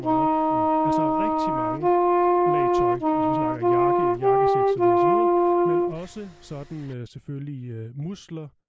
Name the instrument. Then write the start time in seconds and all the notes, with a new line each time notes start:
saxophone
0.00 D#4
1.78 F4
2.97 D#4
3.57 F4
4.18 G4
4.75 F4